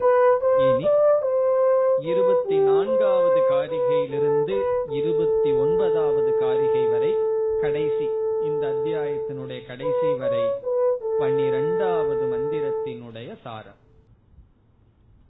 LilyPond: \new Staff \with { instrumentName = "horn" } { \time 4/4 \tempo 4 = 147 b'4 c''4 d''4 c''4~ | c''4 b'4 g'4 c''4~ | c''4 b'4 a'4 b'4 | a'1~ |
a'1~ | a'1 | b'4 cis''4 b'4 a'4~ | a'1 | }